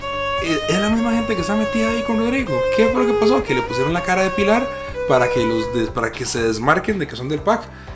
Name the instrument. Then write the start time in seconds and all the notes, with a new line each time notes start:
violin
0.00 C#5
0.45 D#5
0.96 C#5
2.46 C5
2.95 G#4
3.45 A#4
3.68 B4
3.94 C#5
4.93 B4